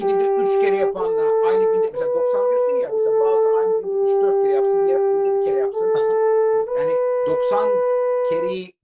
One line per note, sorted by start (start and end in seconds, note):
0.00 0.95 G4
0.97 1.92 A4
1.93 2.88 B4
2.88 3.83 A4
3.83 5.72 G4
5.72 6.67 A4
6.67 8.57 B4